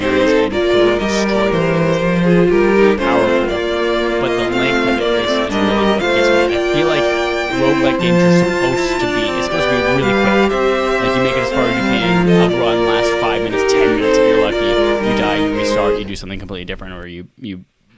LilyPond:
<<
  \new Staff \with { instrumentName = "violin" } { \time 4/4 \tempo 4 = 120 c''4 d''4 dis''8 d''8 c''4~ | c''4 ais'4 c''4 d''4~ | d''8 dis''8 f''4 d''4 dis''4 | f''4 g''2. |
a''2. g''4 | f''4 e''2 f''4~ | f''8 dis''8 d''2 ais'4 | c''4 d''4 dis''4 c''4 | }
  \new Staff \with { instrumentName = "violin" } { \time 4/4 g'8 a'8 ais'2.~ | ais'8 gis'8 g'4 f'2~ | f'2. ais'4 | c''4 d''2 c''4~ |
c''2 d''2 | b'4 c''2. | ais'8 a'8 ais'2 g'4 | a'4 ais'2~ ais'8 gis'8 | }
  \new Staff \with { instrumentName = "viola" } { \time 4/4 dis'4 f'4 g'2~ | g'8 f'4 dis'8 cis'8 c'8 ais4~ | ais4 c'4 ais8 c'8 d'8 g'8 | f'2. e'4 |
f'2. g'4~ | g'2. c'4 | f'2. dis'4~ | dis'4 f'4 dis'2 | }
  \new Staff \with { instrumentName = "cello" } { \time 4/4 c'4 ais8 gis8 g4 e4 | f4 g4 a4 ais4~ | ais4 a4 ais8 a8 g4 | a4 ais2 c'4 |
f4 f'8 e'8 d'8 c'8 b4 | g4 c'4. ais8 a8 g8 | f4 ais2 dis'8 d'8 | c'4 ais8 gis8 g8 dis8 gis4 | }
>>